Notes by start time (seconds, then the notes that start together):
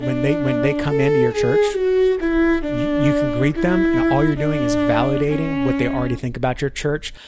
0.00 D4
0.88 A4
1.32 G#4
1.73 F#4
2.20 E4
2.62 D4
3.55 E4
4.36 D4
5.29 C#4